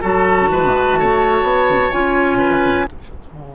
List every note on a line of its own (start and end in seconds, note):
0.00 0.50 F#3
0.00 1.91 F#4
0.00 0.48 A4
0.00 1.92 A5
0.51 0.96 G#3
0.51 0.98 B4
0.96 1.42 A3
0.96 2.37 C#5
1.42 1.90 B3
1.91 2.87 C#4
1.91 2.87 F4
1.91 2.87 G#5
2.37 2.85 B4